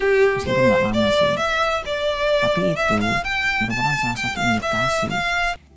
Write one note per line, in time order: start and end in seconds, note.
0.00 0.44 G4
0.46 0.92 C5
0.93 1.36 D5
1.36 1.83 E5
1.85 2.76 D5
2.76 2.99 E5
3.00 3.23 F5
3.23 3.69 G5
3.69 4.15 A5
4.16 4.36 G5
4.36 4.59 F5
4.62 5.08 E5
5.10 5.56 F5